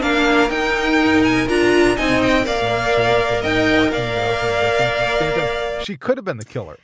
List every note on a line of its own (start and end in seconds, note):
0.00 0.49 A#3
0.00 0.49 D4
0.00 1.95 A#4
0.00 0.50 F5
0.49 1.47 D#4
0.49 1.23 G5
1.23 1.48 G#5
1.48 1.97 D4
1.48 1.96 F4
1.48 1.97 A#5
1.95 2.46 C4
1.95 2.44 D#4
1.95 2.44 D#5
1.95 2.21 G#5
2.22 2.46 G5
2.44 3.44 A#3
2.44 5.85 A#4
2.44 3.41 D5
2.44 3.43 F5
3.41 3.91 D#4
3.41 3.89 D#5
3.41 3.91 G5
3.91 5.85 A#3
3.91 5.85 D5
3.91 5.85 F5